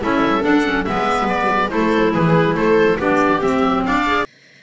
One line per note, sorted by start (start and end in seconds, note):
0.00 0.42 C#4
0.00 0.41 E4
0.00 0.86 A4
0.00 0.43 E5
0.41 0.62 D4
0.41 0.85 D4
0.41 0.84 F#5
0.62 0.84 C#4
0.84 1.71 G#3
0.84 1.69 B3
0.84 1.71 B4
0.84 1.27 E5
1.28 1.69 D5
1.69 2.14 A3
1.69 2.96 E4
1.69 2.13 A4
1.69 2.12 C5
2.13 2.54 E3
2.13 2.55 G#4
2.13 2.55 B4
2.54 2.97 A3
2.54 2.98 A4
2.54 2.98 C5
2.98 3.41 B3
2.98 3.40 D4
2.98 3.84 G4
2.98 3.41 D5
3.40 4.04 C4
3.40 3.85 C4
3.40 3.83 E5
3.85 4.25 D4
3.85 4.25 D5
3.85 4.25 F5
4.05 4.25 G#4